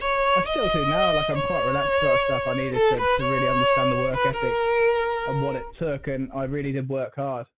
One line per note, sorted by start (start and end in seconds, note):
0.00 0.45 C#5
0.45 1.34 D#5
1.34 2.72 C#5
2.74 2.97 A4
2.98 3.19 B4
3.19 4.11 C#5
4.13 4.32 B4
4.32 5.70 A#4